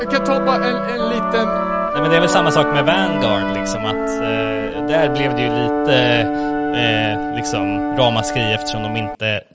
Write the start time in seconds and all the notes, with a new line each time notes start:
0.00 E3 G3 E4 C#5
0.96 F#3 A3 D4 D5
1.44 E4
1.91 B3 D4 F#4
2.38 A3
2.83 G3 B4 E5
3.78 A3 C#4 A4
4.70 D3 D4 F#5
7.55 D4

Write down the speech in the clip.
kan ta bara en, en liten Nej men det är väl samma sak med Vanguard liksom att eh, där blev det ju lite eh, liksom ramaskri eftersom de inte